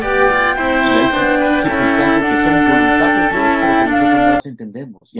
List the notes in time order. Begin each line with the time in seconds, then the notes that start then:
0.00 B3 G4 D5 G5
0.30 F4
0.56 C4 E4 C5
1.10 B3 D4
1.40 B4
1.63 C#4 E4 A4
2.20 D4 F#5
3.03 G5
3.30 C#4 E4 A5
3.60 G5
3.85 D4 F5